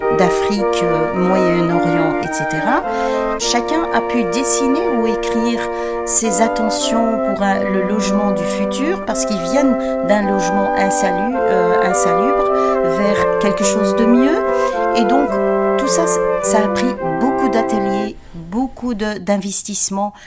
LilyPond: <<
  \new Staff \with { instrumentName = "flute" } { \time 4/4 \tempo 4 = 106 dis''4 d''4 dis''4 f''4 | g''4 f''8 dis''8 d''2~ | d''2. f''4 | e''4 d''2. |
e''2 g''2 | f''2 e''4 d''4~ | d''4 e''4 f''4 e''4 | d''2 c''2 | }
  \new Staff \with { instrumentName = "flute" } { \time 4/4 ais'1~ | ais'4 c''4 ais'2~ | ais'2. g'4~ | g'1~ |
g'1 | c''4 d''4. c''4. | b'4 c''4. b'8 c''4~ | c''4 b'4 g'2 | }
  \new Staff \with { instrumentName = "horn" } { \time 4/4 g'4 f'4 dis'4 f'4 | dis'8 d'8 c'4 f'2~ | f'2. d'4~ | d'8 c'8 b2. |
c'2 d'2 | a'4 g'2 a'4 | g'2 f'4 g'4 | a'4 g'8 f'8 e'2 | }
  \new Staff \with { instrumentName = "bassoon" } { \time 4/4 dis4 ais4 c'4 d'4 | dis'4 a4 ais2~ | ais2. b4 | c'4 g2. |
c'2 b2 | a4 b4 c'4 f4 | g4 c'8 b8 a4 g4 | f4 g4 c2 | }
>>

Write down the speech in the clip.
d'Afrique, Moyen-Orient, etc. Chacun a pu dessiner ou écrire ses attentions pour le logement du futur parce qu'ils viennent d'un logement insalubre vers quelque chose de mieux. Et donc, tout ça, ça a pris beaucoup d'ateliers, beaucoup d'investissements,